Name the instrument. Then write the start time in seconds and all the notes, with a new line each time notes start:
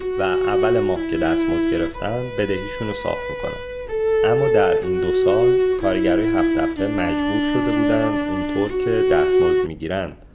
viola
0.00 F#4
0.96 E4
1.94 B4
3.88 A4
4.83 F#4
5.80 E4
6.76 D4
8.69 F#4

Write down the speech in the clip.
و اول ماه که دستمزد گرفتن بدهیشون رو صاف می‌کنن. اما در این دو سال کارگرای هفتپه مجبور شده بودن اونطور که دستمزد می‌گیرن